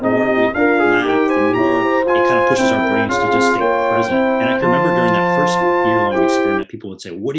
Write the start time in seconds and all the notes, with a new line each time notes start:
0.00 C4 D#4 G#4 D#5
0.25 G4
0.53 D4 F4 A#4 F5
0.78 G#4
1.02 D#4 G4 A#4 G5
1.27 C5 G#5
1.53 E4 C#5 A#5
1.82 C5
2.05 F4 G#5
2.56 C4 E4 G5
2.81 A#4
3.08 C#4 F4 G#4 F5
3.30 C4
3.57 A#3 C#5 G5
4.07 C4 E4 C5
4.60 F3 F4 A5
5.60 F4
6.10 E4 G4 G5